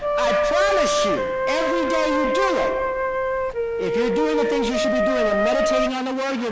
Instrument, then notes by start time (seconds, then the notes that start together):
flute
0.00 D5
1.16 C5
3.53 A#4
4.71 D#5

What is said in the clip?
I promise you, every day you do it, if you're doing the things you should be doing and meditating on the Word, you're